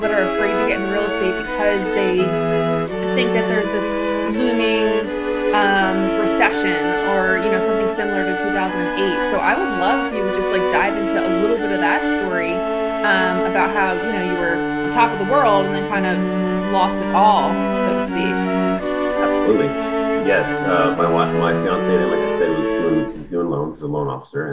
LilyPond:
<<
  \new Staff \with { instrumentName = "clarinet" } { \time 4/4 \tempo 4 = 83 e''4 fis''2 e''4 | d''2 cis''4 b'4 | e''4 fis''4 e''4 fis''4 | gis''4 fis''4 d''4 e''4 |
fis''4 e''2 fis''4~ | fis''2 d''2 | e''4 fis''8 e''8 d''4 e''4 | fis''4 e''8 d''4. cis''4 | }
  \new Staff \with { instrumentName = "violin" } { \time 4/4 gis'4 cis''4 b'8 a'8 gis'4 | a'4 b'4 a'4 gis'4 | a'1 | b'4 cis''4 b'4 a'4~ |
a'1~ | a'2. b'8 ais'8 | b'4 ais'4 fis'8 d'8 a'4~ | a'4 gis'4 a'2 | }
  \new Staff \with { instrumentName = "viola" } { \time 4/4 e'2 dis'4 b4 | fis'4 e'2 d'4 | e'4 d'4 a4 d'4~ | d'4 cis'4 fis'4 e'4 |
d'4 cis'2 d'4~ | d'1 | cis'8 b8 cis'4 d'8 g'8 cis'4 | d'8 cis'8 b4 fis'4 e'4 | }
  \new Staff \with { instrumentName = "cello" } { \time 4/4 cis'8 b8 a4 b4 e4 | fis4 gis4 a4 b4 | cis'4 d'4 cis'4 d'4 | b4 ais4 b4 cis'4 |
d'4 a2 d'4 | d2 fis4 g4~ | g4 fis4 b4 a4 | d4 e4 fis8 gis8 a4 | }
>>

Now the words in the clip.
that are afraid to get into real estate because they think that there's this looming um recession or you know something similar to 2008 so i would love if you would just like dive into a little bit of that story um about how you know you were on top of the world and then kind of lost it all so to speak. Absolutely. Yes uh my my fiance then like i said was doing was doing loans as a loan officer